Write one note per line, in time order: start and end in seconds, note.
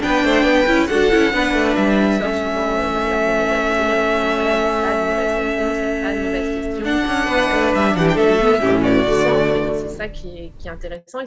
0.00 0.24 B3
0.00 0.66 D4
0.00 0.25 B4
0.00 0.87 G5
0.24 0.43 A3
0.24 0.44 C5
0.43 0.65 B3
0.43 0.88 B4
0.67 0.89 C#4
0.67 0.89 E4
0.87 1.12 D4
0.87 1.11 F#4
0.87 1.33 A4
0.87 1.75 F#5
1.11 1.33 C#4
1.11 1.33 E4
1.33 1.53 B3
1.33 2.21 D4
1.33 2.22 B4
1.53 1.75 A3
1.75 2.21 G3
1.75 6.82 E5
2.22 6.83 A3
2.22 6.84 C#4
2.22 7.25 A4
6.83 7.05 D4
6.83 8.39 D4
6.83 7.73 F#5
7.07 7.27 C#4
7.25 7.49 B3
7.25 7.91 B4
7.52 7.74 A3
7.74 7.96 G3
7.74 7.96 E5
7.96 8.16 E3
7.96 8.14 G4
7.96 8.07 F#5
8.09 8.59 A4
8.09 8.17 G5
8.16 8.60 A3
8.16 8.82 E5
8.40 8.60 B3
8.60 9.05 A2
8.60 9.04 C#4
8.60 8.81 G4
8.81 9.91 F#4
8.81 9.93 D5
9.05 9.93 D3
9.05 9.96 A3